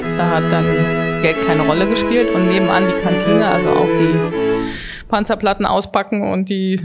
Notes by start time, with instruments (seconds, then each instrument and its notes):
0.00 cello E3, viola B3, violin G#4 E5
1.31 cello A3, viola C#4, violin A4
1.72 cello G#3, viola E4, violin B4
2.15 cello A3, violin A4 C#5
2.81 cello C#4
3.01 cello F#3, viola D4, violin D5
3.23 cello E3, viola E4, violin G#4
3.42 cello D3, viola F#4, violin A4 C#5
3.64 violin B4
3.84 cello E3, viola E4
4.09 violin G#4
4.21 viola D4
4.29 cello A2, viola C#4, violin E4 A4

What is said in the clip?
Da hat dann Geld keine Rolle gespielt. Und nebenan die Kantine, also auch die Panzerplatten auspacken und die.